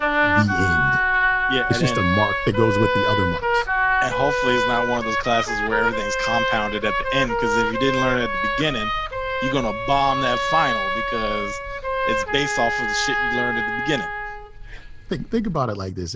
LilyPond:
\new Staff \with { instrumentName = "oboe" } { \time 4/4 \tempo 4 = 132 d'4 fis'2. | cis''4. b'2 ais'8 | fis'4 b'2 cis''8 dis''8 | gis'8 ais'8 c''2 cis''8 c''8 |
ais'4 c''4 cis''4 dis''4 | c''4 cis''2.~ | cis''2 c''4 gis'4~ | gis'1 | }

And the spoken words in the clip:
The end. yeah, It's just then, a mark that goes with the other marks. and hopefully it's not one of those classes where everything's compounded at the end. Because if you didn't learn it at the beginning, you're gonna bomb that final because it's based off of the shit you learned at the beginning. think think about it like this.